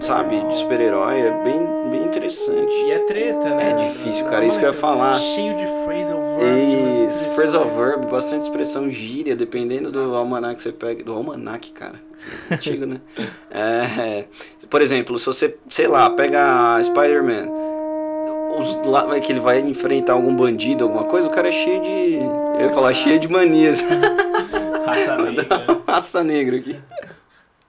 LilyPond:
\new Staff \with { instrumentName = "horn" } { \time 4/4 \tempo 4 = 76 dis'2. gis'4 | d'4 dis'4 d'2~ | d'2.~ d'8 dis'8~ | dis'1~ |
dis'1 | f'2 dis'2~ | dis'4 f'4 dis'2 | d'4 dis'8 f'4. dis'4 | }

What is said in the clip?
sabe? De super-herói. É bem, bem interessante. E é treta, né? É difícil, cara. Isso que eu ia falar. Cheio de phrasal verb. Isso, phrasal verb, bastante expressão gíria, dependendo Exato. do almanac que você pega. Do almanac, cara. Antigo, né? É, por exemplo, se você, sei lá, pega Spider-Man os, lá, que ele vai enfrentar algum bandido, alguma coisa, o cara é cheio de. eu ia falar, cheio de manias. Raça negra. Raça negra aqui.